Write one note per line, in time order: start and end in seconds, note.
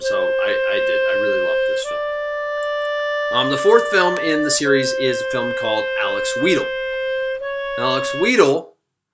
0.00 1.83 C5
1.83 4.60 D5
4.64 7.40 C5
7.40 8.30 C#5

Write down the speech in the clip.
so I, I did. I really loved this film. Um, the fourth film in the series is a film called Alex Wheatle. Alex Wheatle